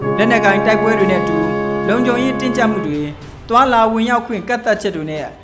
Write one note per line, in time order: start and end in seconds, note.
0.00 2.93 C#3
0.00 2.93 G#3
0.00 2.94 F4
0.00 2.93 C#5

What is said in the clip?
လက်နက်ကင်တိုက်ပွဲတွေနဲ့အတူလုံခြုံရေးတင်းကျပ်မှုတွေတွာလာဝင်ရောက်ခွင့်ကတ်သက်ချက်တွေနဲ့